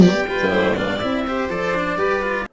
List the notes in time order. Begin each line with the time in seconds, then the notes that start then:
0.00 B3 G4 D5 G5
0.27 G3 F4 B4
0.50 A3 E4 C5
0.75 B3 D4 D5 F5
0.98 C4 E4 E5
1.27 G4 C5
1.48 F3 A4 D5
1.74 D4
1.96 G3 G4 B4
2.22 F4